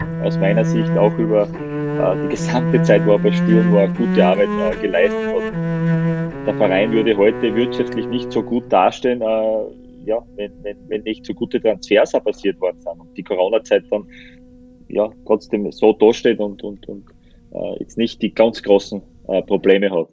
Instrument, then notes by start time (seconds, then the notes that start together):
cello
0.00 E3
1.58 D3
2.37 E3
3.15 F3
3.97 F#3
4.33 G#3
4.74 A3
5.52 E3
6.32 C#3
7.11 B2
8.68 B3